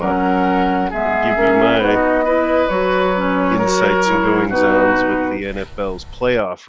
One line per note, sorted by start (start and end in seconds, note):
0.00 0.91 F#3
0.00 0.91 C#4
0.00 0.90 A#4
0.00 0.90 F#5
0.90 1.36 G#3
0.90 1.36 B3
0.90 1.79 G#4
0.90 1.82 E5
1.36 1.77 A#3
1.36 1.79 C#4
1.77 2.67 B3
1.77 2.24 D#4
1.77 2.24 F#4
1.77 2.68 D#5
2.24 2.69 E4
2.24 3.58 B4
2.68 4.49 F#3
2.68 3.14 F#4
2.68 4.48 C#5
3.15 3.60 C#4
3.58 4.04 F#4
3.58 4.47 A#4
4.04 4.49 E4
4.49 5.38 B2
4.49 5.40 D#4
4.49 5.39 F#4
4.49 5.40 B4